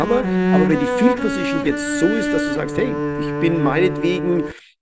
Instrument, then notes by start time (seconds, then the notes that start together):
cello
0.00 G#3
0.23 F#3
0.71 B3
1.17 C#4
1.68 D4
2.59 D3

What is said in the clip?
haben wir, aber wenn die Field Position jetzt so ist, dass du sagst, hey, ich bin meinetwegen